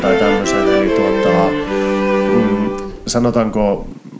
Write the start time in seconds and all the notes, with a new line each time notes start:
0.00 A3 C4 A4 F5
0.20 B3 D4
0.41 C4 E4 G4 E5
0.65 B3 D5
0.83 A3 A4 C5
1.07 G3
1.25 F3 D4
1.44 D3
1.65 G3 G4 B4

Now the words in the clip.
tai tämmöiseen. Eli tuota, mm, sanotaanko,